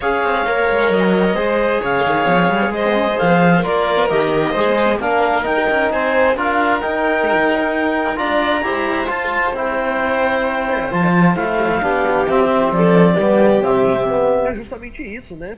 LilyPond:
<<
  \new Staff \with { instrumentName = "clarinet" } { \time 4/4 \tempo 4 = 132 f''2 dis''2 | f''2 dis''4 f''4 | d''4 dis''2 f''4 | g''4 gis''4 f''4 g''4~ |
g''2 ais''2 | a''4 g''2. | a''4 f''2 e''4 | d''2 e''2 | }
  \new Staff \with { instrumentName = "violin" } { \time 4/4 cis''2. c''4 | cis''2 c''2 | ais'2 c''4 ais'4~ | ais'4 c''4 ais'2~ |
ais'2 d''4 c''4~ | c''1~ | c''2 g'2 | a'4 g'2. | }
  \new Staff \with { instrumentName = "trombone" } { \time 4/4 gis'4 ais'2 gis'4~ | gis'1 | f'4 g'4 gis'4 d'4 | dis'2 f'4 dis'4~ |
dis'2 f'4 g'4 | f'4 e'2. | f'4 e'4 d'4 c'4~ | c'4 b4 c'4 b4 | }
  \new Staff \with { instrumentName = "cello" } { \time 4/4 cis'8 c'8 ais8 gis8 fis4 gis4 | cis8 dis8 f8 g8 gis4 f4 | ais4 dis4 gis4 ais4 | dis'8 cis'8 c'4 d'4 dis'4~ |
dis'2 d'4 e'4 | f'4 c'2. | f4 a4 b4 c'4 | f4 g4 c2 | }
>>